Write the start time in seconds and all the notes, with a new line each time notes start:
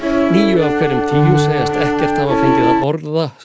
0.00 C#4 E4 C#5 E5
0.30 A4
0.56 D4 F#5
1.11 D3
1.71 D4
1.97 G5
2.26 C#4 E4 A5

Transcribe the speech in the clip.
Nýju af hverjum tíu segjast ekkert hafa fengið að borða